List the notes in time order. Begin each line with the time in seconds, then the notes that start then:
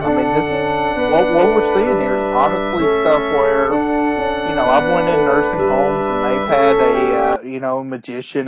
0.00 D4 A4 F#5
0.49 C#4
0.95 B3 B4
1.39 A3
1.85 G3 E5
2.77 A3 C#4 A4
3.69 D4 F#5
4.17 C#4
4.64 B3 B4
5.08 A3
5.57 G3 E5
6.47 A3 C#4 A4
6.93 G4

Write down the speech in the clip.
I mean, this, what, what we're seeing here is honestly stuff where, you know, I've went in nursing homes and they've had a, uh, you know, magician